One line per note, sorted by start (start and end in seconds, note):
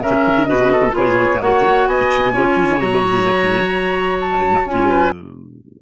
0.00 0.47 C#3
0.00 0.47 C#4
0.00 0.48 A#4
0.00 0.44 E5
0.44 0.93 B2
0.44 0.90 F#4
0.44 0.72 B4
0.44 0.91 D#5
0.72 0.95 A4
0.90 1.39 B3
0.90 1.36 F4
0.90 1.42 G#4
0.90 1.41 C#5
1.41 1.87 A#3
1.41 2.32 F#4
1.41 1.88 C#5
1.41 1.87 F#5
1.87 2.32 B3
1.87 2.32 D#5
1.87 2.80 G#5
2.32 2.78 C#4
2.32 2.78 F4
2.32 4.88 C#5
2.80 4.65 F#3
2.80 4.67 F#4
2.80 4.19 A#5
4.20 4.66 A5
4.65 5.11 C#4
4.65 5.12 F4
4.65 5.12 G#5
4.89 5.12 B4